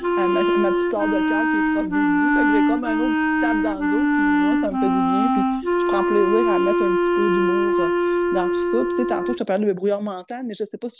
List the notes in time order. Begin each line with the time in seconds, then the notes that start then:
0.00 F4
0.95 D#4
1.88 D4
2.81 D#4
3.76 D4
4.69 C4
5.62 F4